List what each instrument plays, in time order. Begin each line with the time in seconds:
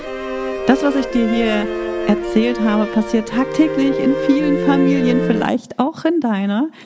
0.00 cello C4, viola G4, violin C5 D#5
0.55 cello A#3
1.08 cello A3, viola F4, violin F5
1.65 violin D#5
2.17 cello A#3, violin A#4 D5
3.29 cello D#3, viola G4, violin C5
4.37 cello F3, viola F4, violin A4
4.92 viola D#4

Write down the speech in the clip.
Das, was ich dir hier erzählt habe, passiert tagtäglich in vielen Familien, vielleicht auch in deiner.